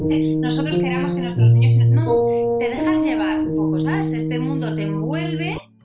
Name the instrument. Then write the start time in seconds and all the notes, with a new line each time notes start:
tuba
0.00 D#3
0.70 F3
1.36 A#2
2.06 A#3
2.77 D#4
3.45 D#3